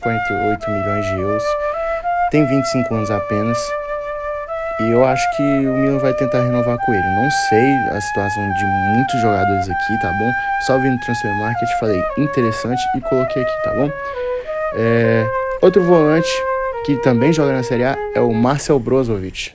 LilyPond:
\new Staff \with { instrumentName = "flute" } { \time 4/4 \tempo 4 = 104 f''4 e''4 d''4 e''8 f''8 | e''4 d''2~ d''8. e''16~ | e''8. f''8 e''8 dis''8 d''4. g''16~ | g''4.~ g''16 gis''4 g''4 f''16~ |
f''8. g''2~ g''16 gis''4 | f''8 dis''8 cis''4 fis''8 e''8 dis''4 | cis''8 b'8 dis''8 cis''8 c''4 cis''4 | c''4 ais'2 gis'4 | }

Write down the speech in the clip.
48 milhões de euros tem 25 anos apenas. E eu acho que o Milan vai tentar renovar com ele. Não sei a situação de muitos jogadores aqui, tá bom? Só vi no Transfer Market, falei interessante e coloquei aqui, tá bom? É... Outro volante que também joga na Série A é o Marcel Brozovic,